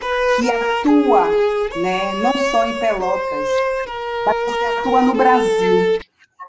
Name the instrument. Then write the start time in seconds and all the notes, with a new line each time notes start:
violin
0.01 B4
0.42 A#4
0.86 G#4
1.71 C#5
3.01 C5
3.86 A#4
5.14 A4